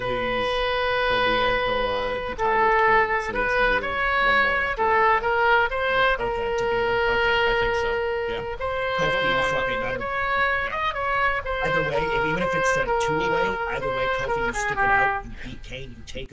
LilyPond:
\new Staff \with { instrumentName = "oboe" } { \time 4/4 \tempo 4 = 126 b'1~ | b'4 a'2 b'4 | cis''2 a'4 ais'4 | c''4 ais'2.~ |
ais'2 c''2~ | c''4 cis''4. dis''8 cis''4 | c''4 ais'4 c''4 ais'4~ | ais'4 c''4 ais'8 gis'8 g'4 | }